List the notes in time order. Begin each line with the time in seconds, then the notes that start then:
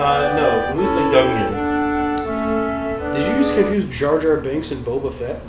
0.00 B3 D5 G5
0.75 C#4 E4 A4 A5
1.13 G5
1.51 D4 F#5
2.24 A3 C#4 E5
2.98 B3 D4 D5
3.35 G#4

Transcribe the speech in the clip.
Uh, no. Who's the Gungan? Did you just confuse Jar Jar Binks and Boba Fett?